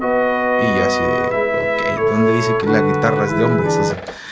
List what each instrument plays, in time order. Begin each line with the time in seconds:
0.00 tuba B3, trombone F#4, horn B4, trumpet D#5
1.31 tuba G#3, trombone E4, trumpet E5
1.96 tuba A3, horn A4, trumpet C#5
2.62 tuba D3, trombone F#4, trumpet B4
3.27 tuba E3, trombone E4, horn G#4
3.62 trombone D4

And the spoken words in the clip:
Y yo así de, ok, ¿dónde dice que la guitarra es de hombres? O sea,